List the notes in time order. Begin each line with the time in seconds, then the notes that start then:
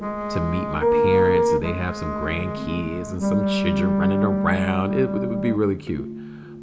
0.00 G#3
0.79 A#3
1.63 G#3
3.19 G3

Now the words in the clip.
to meet my parents they have some grandkids and some children running around. It, it would be really cute.